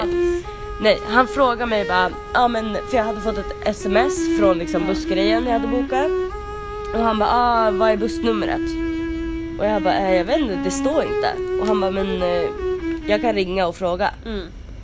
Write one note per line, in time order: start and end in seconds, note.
0.01 0.43 F4
0.43 1.67 G#4
1.67 2.09 A#4
2.10 3.78 G#4
3.80 4.16 F#4
4.16 4.58 E4
4.62 5.04 D#4
5.05 5.44 E4
5.44 5.86 C#4
5.88 6.29 F#4
6.29 7.54 G#4
7.54 7.96 F#4
7.97 9.61 E4
9.61 10.03 D#4
10.06 10.27 E4
10.28 10.49 D#4
10.50 10.92 C#4
10.92 11.33 G#4
11.33 11.96 F#4
11.96 12.06 G#4
12.06 12.17 A4
12.19 12.58 G#4
12.58 12.79 F#4
12.80 13.01 E4
13.01 13.43 D#4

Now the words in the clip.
Alls. Nej, han frågade mig bara, ja men för jag hade fått ett sms från liksom Ja. bussgrejen jag hade bokat. Och han bara, ah, vad är bussnumret? Och jag bara, eh, jag vet inte, det står inte. Och han bara, men eh, jag kan ringa och fråga. Mm.